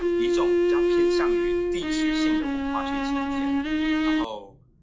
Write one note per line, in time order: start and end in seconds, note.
0.00 1.81 F4
1.81 2.42 D#4
2.42 3.64 C#4
3.64 4.24 D#4